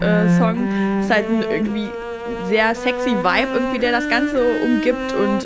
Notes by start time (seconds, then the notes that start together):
0.00 F3
0.56 G3
1.10 A3
1.66 A#3
2.74 B3
3.25 C4
3.81 D4
4.38 D#4
4.89 C4